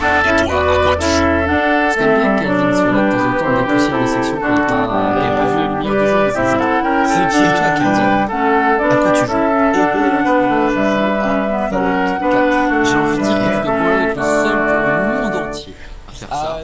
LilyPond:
<<
  \new Staff \with { instrumentName = "flute" } { \time 4/4 \tempo 4 = 123 fis''8 e''8 d''4 e''4 fis''4 | e''4 d''4 b'4 c''8 b'8 | a'2 g'2 | d''4 e''8 fis''8 g''4 fis''4 |
g''4 fis''4 d''4 e''4 | fis''2 e''2 | fis''2. e''4~ | e''4 d''2. | }
  \new Staff \with { instrumentName = "oboe" } { \time 4/4 a'4 b'4 a'2~ | a'2 g'2~ | g'4 fis'4 d'2 | b'4 g'8 a'8 ais'8 a'4. |
b'4 a'4. g'8 a'4~ | a'4 b'2. | ais'4 b'4 fis'4 b'4 | a'4 fis'2. | }
  \new Staff \with { instrumentName = "clarinet" } { \time 4/4 d'8 e'8 fis'4 e'4 d'4 | c'4 d'2 c'8 d'8 | e'4 d'8 c'8 b2 | g'4 e'2 d'4~ |
d'4 cis'4 d'4 e'8 cis'8 | d'2. cis'8 b8 | cis'4 d'2. | cis'4 a2. | }
  \new Staff \with { instrumentName = "bassoon" } { \time 4/4 d'8 cis'8 b4 cis'4 d'4 | a8 g8 fis4 g8 b8 e8 d8 | c4 d4 g,2 | g4 c'4 cis'4 d'4 |
g4 a4 b4 cis'4 | d'8 cis'8 b8 a8 g2 | fis4 b4 a4 g4 | a4 d2. | }
>>